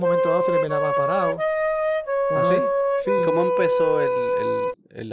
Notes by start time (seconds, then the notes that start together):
0.00 C5
0.66 C#5
1.36 D#5
2.03 C#5
3.04 B4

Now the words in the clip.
momento dado se les velaba parado. ¿Ah, sí? ¿Cómo empezó el,